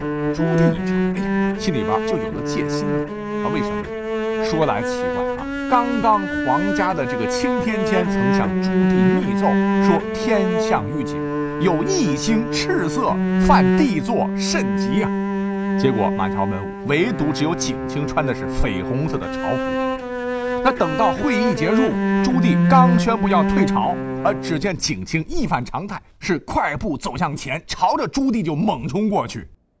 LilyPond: \new Staff \with { instrumentName = "cello" } { \time 4/4 \tempo 4 = 78 d8 e8 fis8 g8 a4 d4 | gis4 a4 b4 cis'4 | d'4 b4 a8 g8 fis4 | g4 a4 d2~ |
d4 fis4 g2~ | g2 c2~ | c4 c'4 b4 c'8 b8 | a8 g8 f4 g4 c4 | }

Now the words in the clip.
朱棣一瞅，哎呀，心里边就有了戒心了啊？为什么呢？说来奇怪啊，刚刚皇家的这个钦天监曾向朱棣密奏说，天象预警有异星赤色犯帝座，甚急啊！结果满朝文武唯独只有景清穿的是绯红色的朝服。那等到会议结束，朱棣刚宣布要退朝，而只见景清一反常态，是快步走向前，朝着朱棣就猛冲过去。